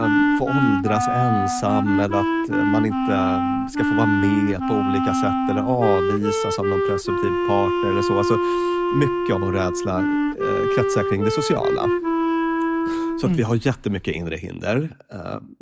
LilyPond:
\new Staff \with { instrumentName = "clarinet" } { \time 4/4 \tempo 4 = 145 d'4 cis'4 b2 | c'8 d'8 e'4 d'4 c'4~ | c'4 d'2 c'4~ | c'2 g'4 a'4 |
g'4 f'2.~ | f'1 | d'4 g'2 a'4 | g'8 f'8 e'2. | }